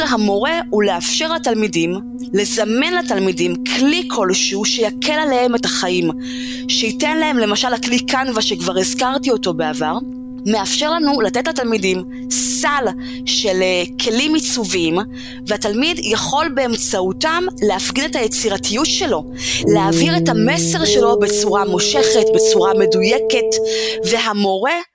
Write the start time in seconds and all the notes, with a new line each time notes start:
0.00 B3
19.63 E3
20.80 G#3
21.92 A3